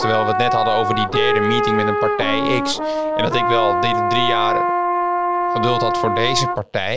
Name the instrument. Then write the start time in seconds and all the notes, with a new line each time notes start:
trombone
0.00 F#4
1.13 G#4
2.20 C#4
2.78 D#4
3.30 F4